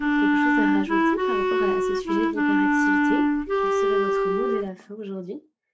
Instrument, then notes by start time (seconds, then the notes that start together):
clarinet
0.00 D4
0.87 E4
1.15 F#4
2.04 E4
2.33 D4
3.47 G4